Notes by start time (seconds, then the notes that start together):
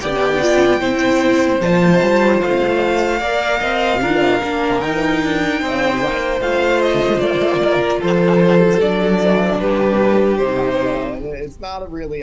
0.00 B3 G4 D5 G5
0.41 F4
0.80 C4 E4 C5
1.60 F3 F4 A5
2.02 G3
2.41 A3 F5
3.19 A#3 A#4 D5
3.59 C4 D#5
4.01 D4 F4 A#4
4.42 A#3 D4
4.80 D#4 G5
5.23 D4
5.60 C4 C5
6.00 A#3
6.40 A3 F4 F5
6.81 D#5
7.19 A#3 D5
7.64 A#4
8.00 F3 A4 C5
8.80 F#3 D4 D5
9.59 G3 G4 B4
10.37 C3 D#4 C5